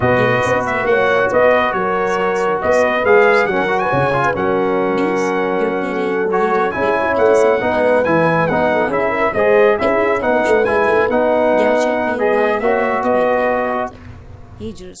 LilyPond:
<<
  \new Staff \with { instrumentName = "trumpet" } { \time 4/4 \tempo 4 = 138 dis''4. e''8 fis''4 dis''4 | cis''2 dis''4 f''4 | fis''8. gis''4~ gis''16 fis''2~ | fis''2~ fis''8 cis''4 gis''8~ |
gis''8 fis''2 gis''4 fis''8~ | fis''8 e''4 dis''4 e''4 fis''8~ | fis''8 gis''4 fis''2~ fis''8 | dis''4 e''4 dis''2 | }
  \new Staff \with { instrumentName = "horn" } { \time 4/4 b'2 cis''4 b'4 | ais'2 b'2 | ais'8. b'16 cis''8. b'16 ais'2~ | ais'4. a'2 gis'8 |
cis''4. b'2~ b'8 | a'8 gis'8 ais'8 c''4 gis'4 b'8~ | b'1~ | b'4 cis''4 b'2 | }
  \new Staff \with { instrumentName = "trombone" } { \time 4/4 fis'1~ | fis'2. gis'4 | cis'8 fis'4 f'8 cis'2~ | cis'2~ cis'8 fis'4 e'8~ |
e'4. dis'4 e'4 dis'8~ | dis'8 e'4 gis'4 e'4 dis'8~ | dis'8 e'4 dis'2~ dis'8 | gis'4 fis'2. | }
  \new Staff \with { instrumentName = "tuba" } { \time 4/4 b,4 b4 ais4 b4 | fis2 b4 gis4 | fis4 cis4 fis2~ | fis2.~ fis8 cis'8~ |
cis'8 a4 b4 e4 b8~ | b8 cis'4 gis4 cis'4 b8 | a8 gis8 a8 b2~ b8~ | b4 ais4 b2 | }
>>